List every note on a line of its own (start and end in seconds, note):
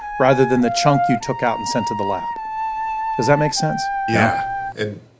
0.00 0.59 G#5
0.60 1.19 F5
1.20 2.35 A#5
2.35 3.53 A5
3.55 4.72 G5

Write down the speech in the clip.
rather than the chunk you took out and sent to the lab. Does that make sense? Yeah. And